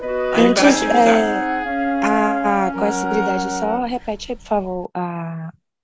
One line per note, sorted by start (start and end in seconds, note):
0.00 0.55 B3
0.00 0.56 F#4
0.00 0.56 B4
0.00 0.55 D#5
0.55 1.64 C4
0.55 1.65 D#4
0.55 2.73 G#4
0.55 1.09 G#5
1.12 1.64 F#5
1.64 2.18 C#4
1.64 3.84 C#4
1.64 2.73 F5
2.20 2.74 C#3
2.73 3.83 F#3
2.73 3.82 A#4
2.73 3.85 F#5